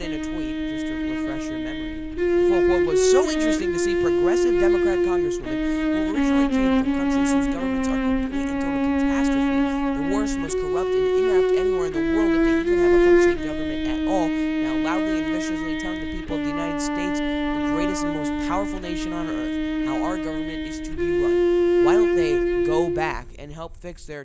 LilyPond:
\new Staff \with { instrumentName = "viola" } { \time 4/4 \tempo 4 = 83 dis'2. f'4 | fis'8 dis'8 f'2~ f'8 dis'8~ | dis'8 cis'8 c'8 cis'4 c'4 cis'8~ | cis'2~ cis'8 fis'4.~ |
fis'8 e'4 f'4 dis'4.~ | dis'2~ dis'8 d'4.~ | d'2 dis'2~ | dis'4 f'2. | }